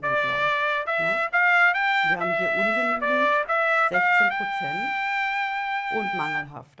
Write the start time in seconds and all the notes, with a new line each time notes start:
0.02 D5
0.86 E5
1.32 F5
1.74 G5
2.19 E5
3.01 D5
3.48 E5
3.93 F5
4.30 G5